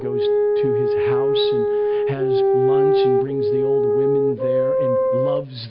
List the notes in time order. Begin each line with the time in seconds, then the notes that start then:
0.00 G#4
2.16 G4
3.26 G#4
4.38 C5